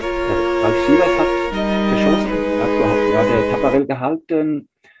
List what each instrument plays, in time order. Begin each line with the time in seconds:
0.00 cello A#3, viola F4, violin A#4 C#5
1.50 cello G3, viola D#4, violin D#5
2.26 cello G#3, violin G#4 B4